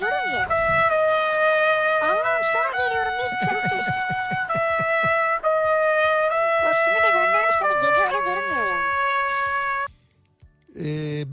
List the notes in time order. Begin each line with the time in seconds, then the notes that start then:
0.00 F#5
0.49 E5
0.90 D#5
2.23 E5
2.72 F#5
4.48 E5
5.43 D#5
6.29 E5
7.62 D5
8.10 C#5